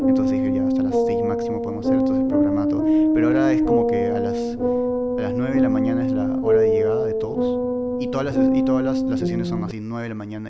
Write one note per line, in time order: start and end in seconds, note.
0.00 0.90 C4
0.90 1.82 A#3
1.84 2.30 C4
2.31 2.77 D4
2.77 3.65 D#4
3.65 4.57 A#3
4.59 5.51 B3
5.53 6.43 C4
6.43 7.35 A3
7.35 8.27 B3
8.33 9.20 C4
9.20 9.66 F3